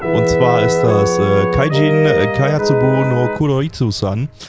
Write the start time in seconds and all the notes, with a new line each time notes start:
0.00 E3 B3 G#4 E5
0.84 F3 C#5
1.69 G3 A#3 A#4 D#5
2.55 G#3 D#4 G#4 B4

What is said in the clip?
Und zwar ist das äh, Kaijin äh, Kayatsubu no Kuroitsu-san.